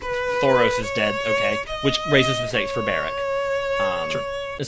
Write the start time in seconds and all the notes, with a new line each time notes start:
0.02 B4
0.82 C#5
1.66 D#5
2.52 C#5